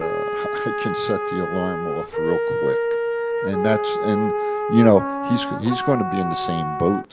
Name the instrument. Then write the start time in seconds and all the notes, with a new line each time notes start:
trombone
0.00 G#4
2.12 A#4
3.51 G#4
4.93 C#4
5.68 F#4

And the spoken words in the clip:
uh, I can set the alarm off real quick. And that's and you know he's he's going to be in the same boat.